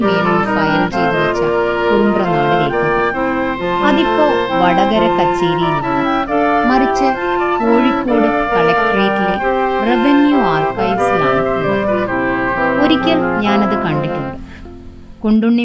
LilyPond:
<<
  \new Staff \with { instrumentName = "flute" } { \time 4/4 \tempo 4 = 134 d''4 dis''8 g''8 f''8 dis''8 d''4~ | d''8 dis''8 f''4 g''2 | a''2 g''4 a''4 | ais''4 a''8 g''8 f''4 g''4 |
a''2 f''2 | g''2 a''4 g''4 | f''4 e''4 d''4 c''4~ | c''4 gis'4 g'8 f'4. | }
  \new Staff \with { instrumentName = "oboe" } { \time 4/4 ais'8 a'8 ais'4 c''4 ais'4~ | ais'4 c''4 d''4 c''4~ | c''1~ | c''8 d''8 e''4 d''4. c''8~ |
c''8 d''8 e''4 d''2~ | d''4 c''2.~ | c''8 d''4 c''4 b'8 g'4~ | g'4. f'8 e'4 c'4 | }
  \new Staff \with { instrumentName = "clarinet" } { \time 4/4 g'8 f'8 dis'8 d'8 c'8 f'4.~ | f'2. e'4 | f'2 e'4 f'4~ | f'4 e'4 a'4 g'4 |
f'4 e'4 a'4 ais'4~ | ais'4 g'4 f'4 g'4 | a'8 g'2 f'8 e'4 | c'2 ais8 gis4. | }
  \new Staff \with { instrumentName = "bassoon" } { \time 4/4 g2 a4 ais4~ | ais4 a4 ais4 c'4 | f8 g8 a8 ais8 c'4 f4 | f'8 e'8 cis'4 d'4 e'4 |
f'4 cis'4 d'4 ais8 a8 | g4 c'4 f'4 e'4 | a8 b8 c'4 g4 c4 | e4 f4 c4 f,4 | }
>>